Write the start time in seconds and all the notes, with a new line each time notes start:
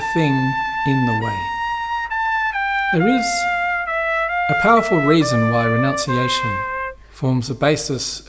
0.00 A5
1.21 A#5
2.10 A5
2.53 G5
2.99 F5
3.86 E5
4.29 F5
4.75 E5
5.20 D5
6.07 C5